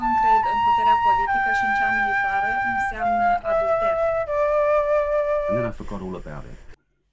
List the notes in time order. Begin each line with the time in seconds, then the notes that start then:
0.00 A5
0.42 A#5
1.26 G5
2.98 F5
3.42 E5
4.26 D5